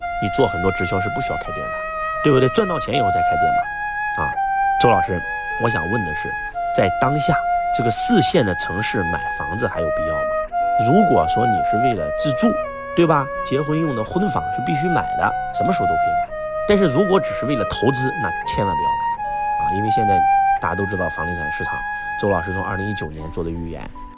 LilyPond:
\new Staff \with { instrumentName = "flute" } { \time 4/4 \tempo 4 = 83 f''2 dis''2 | f''4 gis''4 g''4 gis''4~ | gis''4 f''2 fis''8 gis''8~ | gis''4. dis''4 f''4 fis''8 |
f''8 dis''4 cis''2 fis''8~ | fis''4. f''4 dis''4.~ | dis''8 gis''4 ais''4 gis''4 g''8~ | g''8 gis''2.~ gis''8 | }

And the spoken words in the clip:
你做很多直销是不需要开店的。对不对？赚到钱以后再开店嘛，啊，周老师，我想问的是，在当下这个四线的城市买房子还有必要吗？如果说你是为了自住，对吧？结婚用的婚房是必须买的，什么时候都可以买。但是如果只是为了投资，那千万不要买，啊，因为现在大家都知道房地产市场，周老师从二零一九年做的预言，